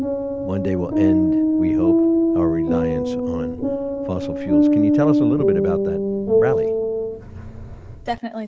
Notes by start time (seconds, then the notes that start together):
0.00 C#4
0.91 D#4
1.80 E4
2.67 B3
3.61 C#4
4.47 D4
5.38 G3
6.26 A3